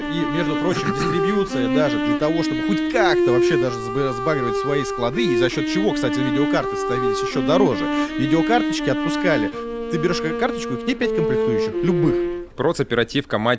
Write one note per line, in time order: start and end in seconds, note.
0.00 0.73 D4
0.74 1.47 G4
1.49 1.83 C4
1.83 2.20 D4
2.20 2.93 D#4
2.93 3.66 F4
3.67 5.13 G4
5.13 5.50 F4
5.52 5.87 D#4
5.87 6.60 D4
6.60 7.31 G4
7.31 7.68 C4
7.71 8.08 D4
8.08 8.78 D#4
8.78 9.51 D4
9.52 10.98 A#3
11.00 11.72 A3
11.72 12.45 F3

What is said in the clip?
И, между прочим, дистрибьюция даже для того, чтобы хоть как-то вообще даже сб- сбагривать свои склады, и за счет чего, кстати, видеокарты становились еще дороже. Видеокарточки отпускали. Ты берешь ка- карточку, и к ней 5 комплектующих. Любых. Проц, оперативка, мать.